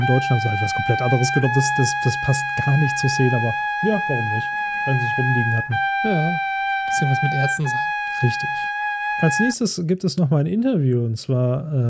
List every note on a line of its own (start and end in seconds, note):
0.00 1.42 G5
1.42 5.70 G#5
5.71 7.61 G5
7.64 9.54 G#5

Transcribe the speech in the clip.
im Deutschen haben sie halt was komplett anderes genommen. Das, das, das passt gar nicht zur Szene, aber ja, warum nicht? Wenn sie es rumliegen hatten. Ja, muss ja was mit Ärzten sein. Richtig. Als nächstes gibt es nochmal ein Interview und zwar